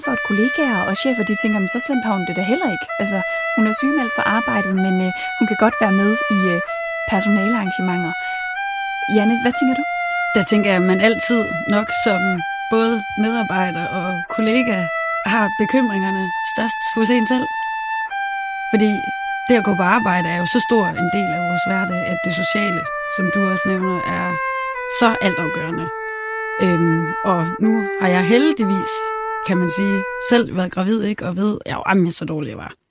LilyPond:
\new Staff \with { instrumentName = "trumpet" } { \time 4/4 \tempo 4 = 63 d''4 e''4 fis''4 e''4 | d''4 fis''4 d''4 e''4 | fis''4 g''4 f''4 e''4~ | e''8 f''8 g''2 e''4 |
a''2. g''4~ | g''4 a''4 f''4 e''4 | d''4 c''4 b'4 a'4~ | a'4 g'4 a'4 b'4 | }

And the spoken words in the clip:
for, at kollegaer og chefer, de tænker, men så slemt har hun det da heller ikke. Altså, hun er sygemeldt fra arbejdet, men øh, hun kan godt være med i øh, personalarrangementer. Janne, hvad tænker du? Der tænker jeg, at man altid nok som både medarbejder og kollega har bekymringerne størst hos en selv. Fordi det at gå på arbejde er jo så stor en del af vores hverdag, at det sociale, som du også nævner, er så altafgørende. Øhm, og nu har jeg heldigvis, kan man sige, selv været gravid, ikke? Og ved, ja, jamen, så dårlig jeg var.